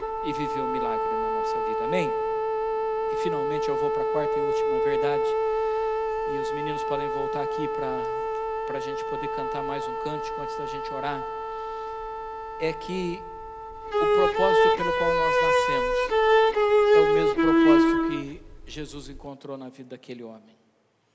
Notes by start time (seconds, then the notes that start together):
0.00 A4
13.91 G#4
14.34 A4
14.78 B4
16.09 A4
16.54 G#4
17.36 E4